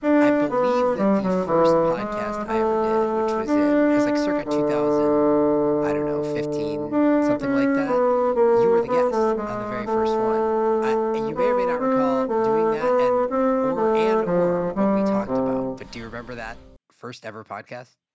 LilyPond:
\new Staff \with { instrumentName = "bassoon" } { \time 4/4 \tempo 4 = 122 d'4 b4 g8 fis8 e4 | gis4 a2 d'4~ | d'4 d2.~ | d2 d'4 cis'4 |
b4 ais4 b8 a8 gis4 | a2. b4 | c'4 a4 b4 c'4 | a4 f4 g4 c4 | }